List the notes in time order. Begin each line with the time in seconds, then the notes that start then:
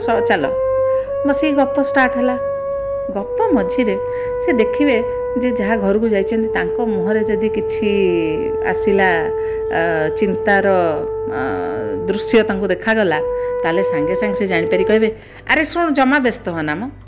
0.00 A#4
0.39 C5
1.05 C#5
3.17 B4
6.03 A4
13.09 B4
14.46 A4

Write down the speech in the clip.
ଚାଲ ବସିକି ଗପ ଷ୍ଟାର୍ଟ ହେଲା ଗପ ମଝିରେ ସେ ଦେଖିବେ ଯେ ଯାହା ଘରକୁ ଯାଇଛନ୍ତି ତାଙ୍କ ମୁହଁରେ ଯଦି କିଛି ଆସିଲା ଚିନ୍ତାର ଦୃଶ୍ୟ ତାଙ୍କୁ ଦେଖାଗଲା ତାହେଲେ ସାଙ୍ଗେ ସାଙ୍ଗେ ସେ ଜାଣିପାରି କହିବେ ଆରେ ଶୁଣ ଜମା ବ୍ୟସ୍ତ ହନାମ